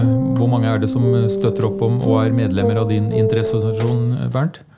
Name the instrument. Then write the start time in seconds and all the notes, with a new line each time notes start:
tuba
0.00 C4
1.01 G3
2.03 C4
2.59 A#3
3.09 A3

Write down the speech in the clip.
hvor mange er det som støtter opp om og er medlemmer av din interesseorganisasjon, Bernt?